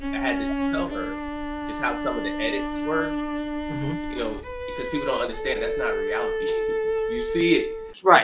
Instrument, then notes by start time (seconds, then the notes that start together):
viola
0.00 C#4
0.89 D4
4.42 B4
5.33 A4